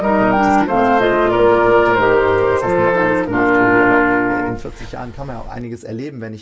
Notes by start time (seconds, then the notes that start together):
0.00 G3 D#4 A#4 D#5
0.31 D4 G5
0.67 A3 C4 C5 F5
0.99 F4 D#5
1.30 A#3 A#4 D5
1.94 D#3 G4 C5
2.60 F3 F4 A4
2.94 D#4
3.26 A#2 D4 F4 A#4